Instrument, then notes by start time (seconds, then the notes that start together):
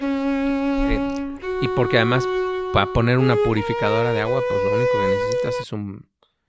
violin
0.00 C#4
1.42 F#4
3.17 G#4
3.55 A#4
4.24 B4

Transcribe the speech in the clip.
Eh, y porque además, para poner una purificadora de agua, pues lo único que necesitas es un,